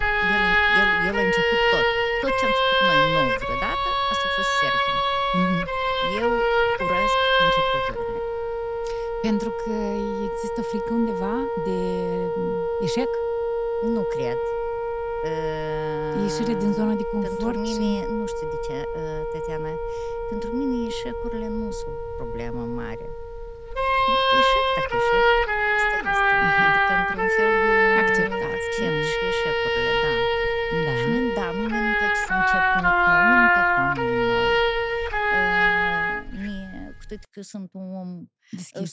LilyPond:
\new Staff \with { instrumentName = "oboe" } { \time 4/4 \tempo 4 = 53 gis'4 ais'4 c''4 cis''4~ | cis''4 c''8 ais'8 c''4 ais'4~ | ais'1~ | ais'1~ |
ais'1~ | ais'4 c''4 ais'8 gis'8 g'4 | a'4 ais'2. | gis'8 fis'8 f'4 ais'4 gis'4 | }